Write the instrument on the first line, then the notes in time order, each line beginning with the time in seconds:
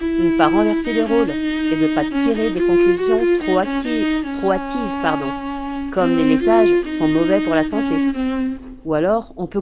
viola
0.00 E4
0.84 D#4
1.06 C#4
1.27 D#4
2.11 C#4
2.35 D#4
2.58 F4
2.98 F#4
3.19 F4
3.40 D#4
3.63 C#4
3.84 D#4
4.23 C#4
5.99 C4
6.40 F4
6.85 D#4
7.71 C#4
8.13 C4